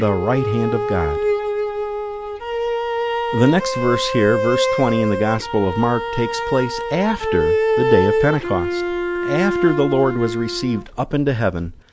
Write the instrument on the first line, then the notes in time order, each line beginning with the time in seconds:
violin
0.00 G#4
2.39 A#4
3.59 C5
5.41 A#4
7.18 A4
8.42 F4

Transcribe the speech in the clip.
the right hand of God. The next verse here, verse 20 in the Gospel of Mark, takes place after the day of Pentecost. After the Lord was received up into heaven,